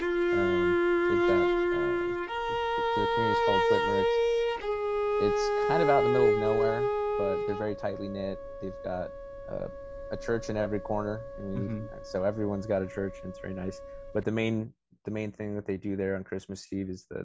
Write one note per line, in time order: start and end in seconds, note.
0.00 2.27 F4
2.27 4.58 A#4
4.61 7.67 G#4
7.67 14.21 C#5